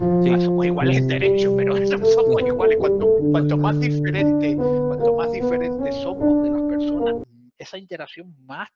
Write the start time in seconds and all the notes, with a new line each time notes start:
0.00 F3
0.80 C3
1.20 G3
2.00 A3
2.39 B3
2.58 A3
2.80 G3
3.00 A3
3.19 D3
4.17 D4
4.58 B3
4.99 A#3
5.40 B3
5.79 C#4
6.20 D4
6.99 A#3